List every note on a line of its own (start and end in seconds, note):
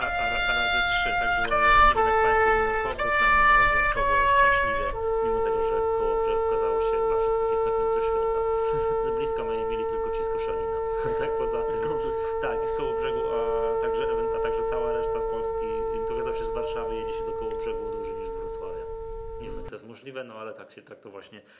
0.00 1.48 F5
1.50 1.94 D5
1.94 2.93 A4
2.98 3.95 D5
3.95 4.93 C#5
4.93 19.69 A4